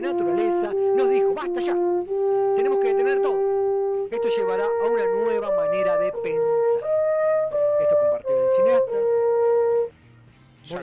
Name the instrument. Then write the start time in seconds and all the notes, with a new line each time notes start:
horn
0.00 F4
0.68 G4
1.41 F4
2.06 G4
4.11 A#4
5.45 D5
6.13 A#4
6.82 D#5
7.51 D5
8.23 C5
8.87 A#4